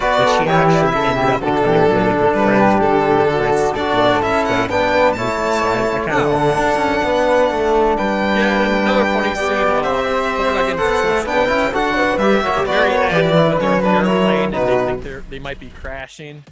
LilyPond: <<
  \new Staff \with { instrumentName = "violin" } { \time 4/4 \tempo 4 = 128 d''4 cis''8 d''16 e''4~ e''16 a'4~ | a'4 b'4 a'2 | d''4 e''8 fis''8 g''4 a''4~ | a''4 fis''2.~ |
fis''4 g''2.~ | g''4 e''2 fis''4 | g''4 fis''4 e''4 d''8 cis''8 | d''4 cis''8 b'8 cis''4 b'4 | }
  \new Staff \with { instrumentName = "flute" } { \time 4/4 b'8 a'8 g'4 a'8 g'8 fis'8 g'8 | a'4. g'4. fis'4 | a'2 b'4 cis''4~ | cis''4 a'2 b'4 |
a'4 b'2. | d''4 c''2. | b'4 a'8 b'4 cis''8 b'8 ais'8 | b'2 ais'4 fis'4 | }
  \new Staff \with { instrumentName = "trombone" } { \time 4/4 fis'4 e'2 d'4~ | d'1 | fis'4 e'4 d'4 e'4~ | e'4 d'2.~ |
d'1 | g'2. a'4 | d'8 e'8 fis'4 g'8 fis'16 g'16 fis'4 | g'8 e'8 cis'8 d'8 e'4 dis'4 | }
  \new Staff \with { instrumentName = "cello" } { \time 4/4 b4 e4 cis4 d8 e8 | fis8 d8 g4 d2 | d'4 cis'4 b4 a4~ | a4 d4 d'8 cis'8 b4 |
a4 g2. | b4 c'2 b8 a8 | b8 cis'8 d'4 g8 ais8 b4 | e4 fis2 b,4 | }
>>